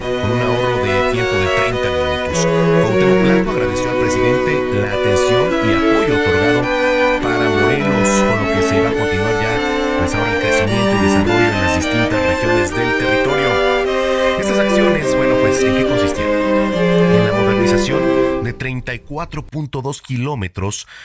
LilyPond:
<<
  \new Staff \with { instrumentName = "violin" } { \time 4/4 \tempo 4 = 104 dis''4. e''8 fis''8 e''8 dis''4 | cis''2 b'2~ | b'8 d''4 e''4 fis''4 g''8~ | g''8 fis''4 e''2 fis''8~ |
fis''4. g''4 ais''4 a''8~ | a''8 g''8 a''4 g''4 f''4 | dis''4 d''4 c''4 dis''8 d''8 | c''4 d''2 c''4 | }
  \new Staff \with { instrumentName = "violin" } { \time 4/4 b'2 cis''4 b'4~ | b'4 ais'4 fis'2~ | fis'8 b'4. a'4. b'8~ | b'8 fis'4 b'4 a'4.~ |
a'4. ais'8 c''8 d''8 d'8 f''8 | dis''8 d''8 c''4 ais'8 c''8 d''4 | c''4 b'4 g'2 | c''2 b'4 g'4 | }
  \new Staff \with { instrumentName = "viola" } { \time 4/4 fis'1 | gis'4 fis'8 e'8 dis'2~ | dis'8 fis'4 e'4 d'4.~ | d'2~ d'8 cis'4 d'8~ |
d'2~ d'8 g'4 f'8 | dis'4. f'8 g'2~ | g'4. f'8 dis'4 c'8 d'8 | dis'4 gis'4 g'8 f'8 e'4 | }
  \new Staff \with { instrumentName = "cello" } { \time 4/4 b,4 b4 ais4 b4 | e4 fis4 b,2~ | b,8 b4 cis'4 d'4 b8~ | b8 a4 g4 a4 d'8~ |
d'8 c'4 ais8 a8 g4 d'8 | c'8 ais8 c'8 d'8 dis'4 b4 | c'4 g4 c4 c'8 ais8 | gis8 g8 f4 g4 c4 | }
>>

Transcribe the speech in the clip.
con un ahorro de tiempo de 30 minutos. Cuauhtémoc Blanco agradeció al presidente la atención y apoyo otorgado para Morelos, con lo que se va a continuar ya, pues ahora el crecimiento y desarrollo en las distintas regiones del territorio. Estas acciones, bueno, pues ¿en qué consistieron? En la modernización de 34.2 kilómetros